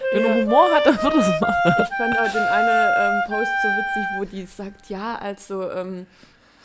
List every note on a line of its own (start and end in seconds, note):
0.00 0.46 C5
0.46 0.93 D5
0.94 1.40 D#5
1.40 1.88 F5
1.89 2.33 G5
2.33 3.27 F5
3.29 4.23 G5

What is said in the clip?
Wenn Ja. er Humor hat, dann wird er es machen. Ich fand auch den einen ähm, Post so witzig, wo die sagt, ja, also, ähm,